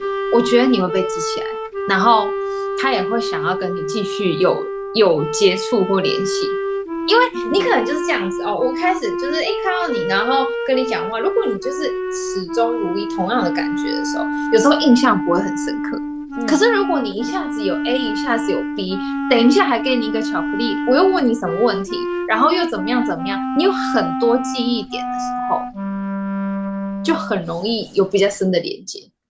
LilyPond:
\new Staff \with { instrumentName = "clarinet" } { \time 4/4 \tempo 4 = 70 g'4 a'4 g'2~ | g'2 a'4 g'4 | e'8 f'4. e'8 f'8 a'8 ais'8~ | ais'8 a'8 g'8 fis'4 e'4 d'8~ |
d'2. cis'4 | d'2 cis'4 d'4~ | d'4 g'8 f'8 e'8 d'8 c'4~ | c'4 b4 g2 | }